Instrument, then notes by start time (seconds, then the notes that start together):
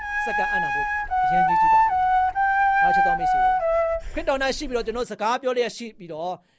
flute
0.00 G#5
1.08 F#5
1.47 A5
1.88 F#5
2.34 G5
3.17 F#5
3.59 E5